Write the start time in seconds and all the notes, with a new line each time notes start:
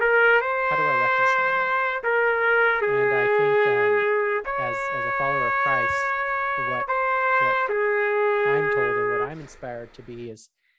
0.00 A#4
0.41 C5
2.03 A#4
2.81 G#4
4.45 C#5
6.87 C5
7.69 G#4